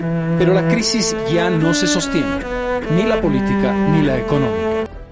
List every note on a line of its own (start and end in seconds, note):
0.00 0.80 E3
0.80 1.61 A3
1.61 2.00 D4
2.00 2.41 C#4
2.41 2.82 B3
2.84 3.23 A3
3.23 4.04 G3
4.07 4.86 A3